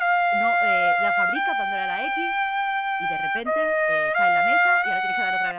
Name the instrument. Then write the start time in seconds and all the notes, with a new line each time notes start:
trumpet
0.00 F5
1.34 G5
3.45 D#5
4.14 F5
4.83 F#5